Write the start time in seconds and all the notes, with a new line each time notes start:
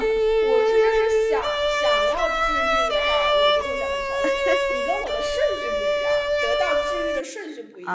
0.00 A4
1.42 D5
2.18 E5
2.89 D5
3.61 C#5
5.07 D5